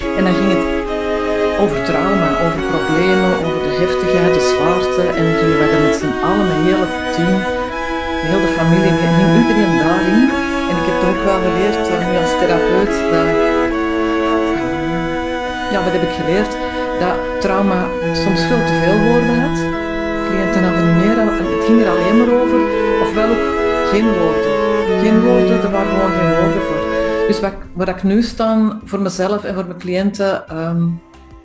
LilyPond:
<<
  \new Staff \with { instrumentName = "violin" } { \time 4/4 \tempo 4 = 70 cis''4 dis''4 e''4 fis''4 | dis''2 e''4 fis''4~ | fis''4 gis''2.~ | gis''4 fis''2 e''4 |
fis''1~ | fis''4 gis''2 e''4~ | e''4 cis''4 b'4 e''4 | cis''4 dis''4 e''4 cis''4 | }
  \new Staff \with { instrumentName = "violin" } { \time 4/4 gis'2. fis'4 | b'2 a'4 fis'4 | b'1 | cis''2 b'8 a'8 gis'4 |
cis''4 b'2.~ | b'1~ | b'4 a'4 e'8 a'8 gis'4 | a'2 b'4. a'8 | }
  \new Staff \with { instrumentName = "viola" } { \time 4/4 e'4 dis'4 cis'2 | fis'2 e'4 dis'4~ | dis'4 e'2.~ | e'2 dis'4 e'4~ |
e'2 dis'2~ | dis'4 e'2.~ | e'1~ | e'4 fis'4 e'2 | }
  \new Staff \with { instrumentName = "cello" } { \time 4/4 cis'4 c'4 cis'4 ais4 | b2 cis'4 dis'4 | b4 e'4 e4 e'8 dis'8 | cis'8 b8 a4 b4 cis'8 b8 |
a4 b2.~ | b4 e2 gis4~ | gis4 a4 gis4 cis'8 b8 | a8 gis8 fis4 gis8 e8 a4 | }
>>